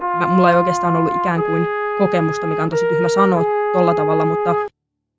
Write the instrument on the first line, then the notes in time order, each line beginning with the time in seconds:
trombone
0.00 F4
1.36 G#4
2.71 A#4
3.35 G#4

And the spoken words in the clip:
mä, mulla ei oikeastaan ollut ikään kuin kokemusta, mikä on tosi tyhmä sanoa tolla tavalla, mutta